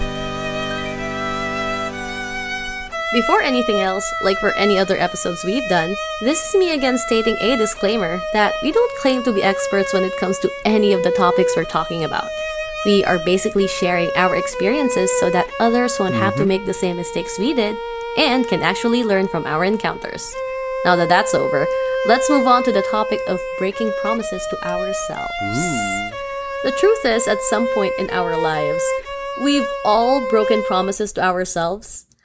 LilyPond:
\new Staff \with { instrumentName = "violin" } { \time 4/4 \tempo 4 = 62 dis''4 e''4 fis''4 e''8 dis''8 | e''4 dis''2 e''4 | dis''4 cis''2 b'4 | dis''2 cis''4 b'4 |
cis''4 ais'2.~ | ais'4 c''2.~ | c''8 cis''8 dis''4 f''4 cis''4 | c''4 ais'8 c''8 cis''4 c''4 | }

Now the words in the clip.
Before anything else, like for any other episodes we've done, this is me again stating a disclaimer that we don't claim to be experts when it comes to any of the topics we're talking about. We are basically sharing our experiences so that others won't have to mm-hmm. make the same mistakes we did and can actually learn from our encounters. Now that that's over, let's move on to the topic of breaking promises to ourselves. The truth is, at some point in our lives, we've all broken promises to ourselves.